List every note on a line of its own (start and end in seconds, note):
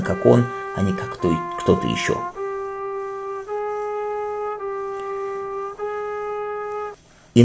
0.02 1.17 G4
1.18 2.33 F4
2.35 3.46 G4
3.46 4.58 G#4
4.58 5.74 G4
5.77 6.93 G#4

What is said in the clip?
как он, а не как кто-то еще. И